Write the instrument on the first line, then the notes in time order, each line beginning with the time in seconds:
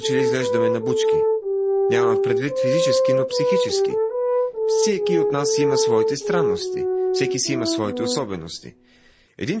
horn
0.00 A4
0.38 B4
0.79 A4
1.41 G4
2.47 C5
3.29 B4
3.68 G4
3.89 A4
4.10 B4
4.53 A4
4.94 G#4
5.34 A4
6.20 G#4
6.57 F#4
7.45 E4
7.84 B3